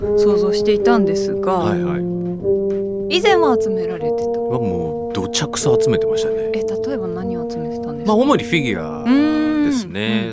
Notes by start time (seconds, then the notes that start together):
0.00 G#3
0.79 G3
1.58 F3
2.42 G3
3.21 A3
3.99 A#3
5.61 A3
7.20 A#3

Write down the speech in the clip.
想像していたんですが、はいはい。以前は集められてた。はもうどちゃくそ集めてましたね。え例えば何を集めてたんですか、まあ主にフィギュアですね。